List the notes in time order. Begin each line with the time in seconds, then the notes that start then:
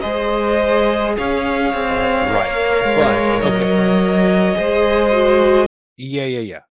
0.00 G#3 G#4 C5 D#5
1.17 C#4 C#5 F5
1.73 C4
2.27 A#3 A#4
2.84 G#3
3.41 F#3 D#5
4.54 G#3 G#4 C5
5.11 F#4